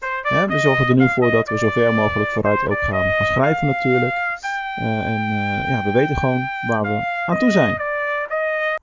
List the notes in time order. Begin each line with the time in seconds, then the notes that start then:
0.02 C5
0.24 D5
0.49 D#5
0.99 F5
1.21 D#5
1.47 D5
2.43 C5
2.70 D5
2.92 D#5
3.43 F5
4.42 G5
6.83 F5
7.30 D#5
7.78 D5
8.29 D#5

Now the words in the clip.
we zorgen er nu voor dat we zo ver mogelijk vooruit ook gaan, gaan schrijven natuurlijk. en ja, we weten gewoon waar we aan toe zijn.